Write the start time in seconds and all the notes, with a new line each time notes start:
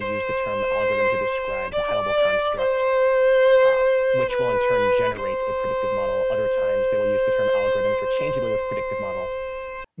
0.00 C5
1.71 D5
2.57 C5
4.29 B4
5.17 C5